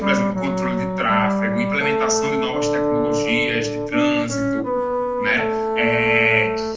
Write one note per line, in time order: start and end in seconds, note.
0.00 0.34 G3
0.34 1.05 F#3
1.07 1.79 G3
1.79 2.50 A3
2.50 3.90 D3
3.90 4.26 D4
4.28 4.63 C#4
4.63 5.34 B3
5.35 6.75 A3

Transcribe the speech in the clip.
por exemplo, controle de tráfego, implementação de novas tecnologias de trânsito, né? É,